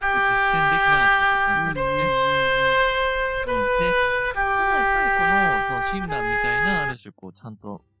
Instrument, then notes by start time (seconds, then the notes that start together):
oboe
0.01 G4
1.75 C5
3.47 B4
4.34 G4
6.08 G#4